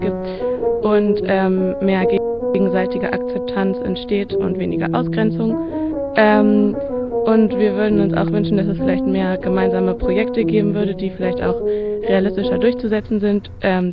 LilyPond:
\new Staff \with { instrumentName = "tuba" } { \time 4/4 \tempo 4 = 150 fis4 b8 ais8 gis4 fis4 | cis'4 ais4 b2~ | b2~ b8. g8 fis8 e16~ | e4.~ e16 e'8 dis'8 cis'4 c'16~ |
c'8. cis'8 b8 ais4 b4 e16~ | e2 c'4 cis'8 b8 | ais4 b4 e4 fis4 | b8 ais8 gis4 ais8 fis8 b4 | }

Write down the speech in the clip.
gibt und ähm, mehr gegenseitige Akzeptanz entsteht und weniger Ausgrenzung. Ähm, und wir würden uns auch wünschen, dass es vielleicht mehr gemeinsame Projekte geben würde, die vielleicht auch realistischer durchzusetzen sind, ähm,